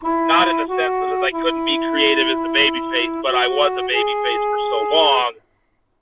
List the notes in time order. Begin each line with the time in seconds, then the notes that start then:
0.02 E4
0.67 F#4
1.28 E4
3.25 F#4
3.90 G#4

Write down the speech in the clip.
not in the sense that I couldn't be creative as a baby face, but I was a baby face for so long.